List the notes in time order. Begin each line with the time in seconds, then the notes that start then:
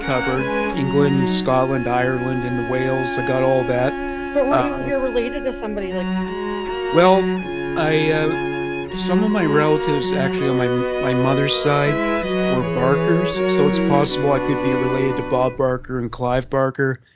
0.00 A#3 C#4 A#4 F#5
0.36 G#3 B4 G#5
0.73 F#3 C#5 A#5
1.11 D#4
1.46 C#4 F4 G#5
5.90 F#3 F#4 A#5
6.28 G#3
6.69 A#3
7.04 F#3
7.37 C#3 F4 G#5
8.88 F#3 F#4 A#5
9.28 G#3
9.65 A#3
10.02 F#3
10.36 B3 B4 D#5
11.47 A#3
11.84 G#3 E4 E5
12.22 F#3 F#4 D#5
12.58 E3 G#4 C#5
13.33 F#3 F#4 A#4
13.71 E4
14.05 B2 D4 F#4 B4